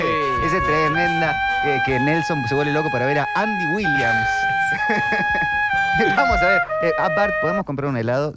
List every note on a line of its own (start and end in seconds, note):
0.00 0.94 C#5
0.94 1.89 G5
1.89 3.80 G#5
3.82 4.77 G5
4.77 5.70 G#5
5.70 6.16 G5
6.16 6.64 F5
6.68 7.61 D#5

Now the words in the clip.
Esa es tremenda, eh, que Nelson se vuelve loco para ver a Andy Williams. Vamos a ver, eh, ah, Bart, ¿podemos comprar un helado?